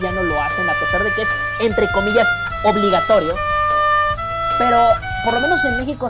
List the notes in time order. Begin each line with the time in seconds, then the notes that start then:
0.00 D5
1.70 F5
2.50 E5
3.34 D5
4.16 E5
5.02 F#5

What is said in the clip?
ya no lo hacen, a pesar de que es, entre comillas, obligatorio. Pero por lo menos en México